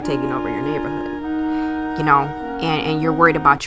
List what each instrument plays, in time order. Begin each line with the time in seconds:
0.00 tuba D4, clarinet F4, violin A#4, flute G#5
1.19 clarinet D#4, tuba D#4, flute F#5
2.40 tuba A#3, clarinet C#4
3.00 tuba C4, clarinet D#4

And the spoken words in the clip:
taking over your neighborhood you know, and, and you're worried about